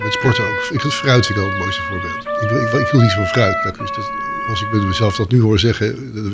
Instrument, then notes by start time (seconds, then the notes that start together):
trumpet
0.00 B4
0.75 C#5
2.25 D5
2.97 E5
3.78 C#5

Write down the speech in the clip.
Met sporten ook. Ik, het fruit vind ik altijd het mooiste voorbeeld. Ik, ik, ik hield niet van fruit. Nou, dus dat, als ik mezelf dat nu hoor zeggen,